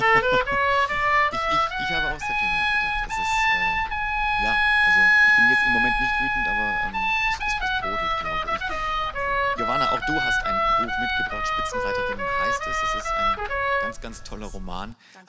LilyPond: \new Staff \with { instrumentName = "oboe" } { \time 4/4 \tempo 4 = 138 a'8 b'8 cis''4 d''4 e''4 | fis''4 gis''2 a''4~ | a''4 gis''2.~ | gis''1 |
a''4 gis''8 fis''8 e''4 dis''8 e''16 fis''16 | dis''4 cis''4 e''4 fis''4 | e''4 fis''4 dis''4 b'4 | cis''4 dis''4 e''8. gis'16 cis''4 | }